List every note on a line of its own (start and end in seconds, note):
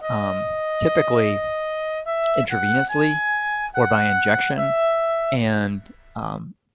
0.00 2.04 D#5
2.04 2.46 E5
2.49 2.88 F#5
2.88 3.71 G#5
3.73 4.56 F#5
4.56 5.38 E5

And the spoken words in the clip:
um, typically intravenously or by injection, and um,